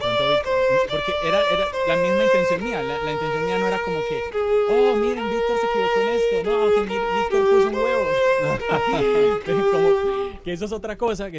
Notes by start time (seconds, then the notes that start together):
0.00 D5
0.44 C5
0.89 D5
1.72 C5
2.60 A#4
4.32 G#4
5.16 A#4
6.44 G#4
6.88 A#4
7.30 G4
7.73 C5
8.59 A#4
8.98 G#4
9.45 G4